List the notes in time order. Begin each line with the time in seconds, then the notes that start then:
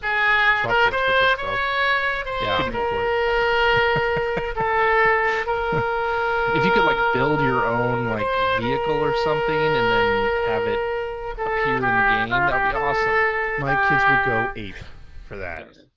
0.02 G#4
0.68 A#4
0.91 C5
1.37 C#5
2.25 C5
2.73 A#4
4.55 A4
5.46 A#4
8.17 C5
8.61 A#4
11.37 A4
11.81 G4
12.30 F4
12.50 G4
12.73 A4
13.66 G4